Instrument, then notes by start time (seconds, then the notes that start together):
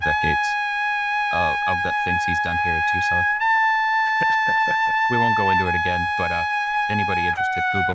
trumpet
0.00 G#5
3.40 A5
5.65 G#5
7.36 F#5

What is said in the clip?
decades uh, of the things he's done here in Tucson. we won't go into it again, but uh, anybody interested, Google